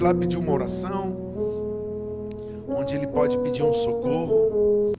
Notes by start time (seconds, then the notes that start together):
0.00 F3
0.46 F#3
1.35 G#3
2.67 C#4
3.13 B3
3.59 A#3
4.02 B3
4.27 A3
4.49 G#3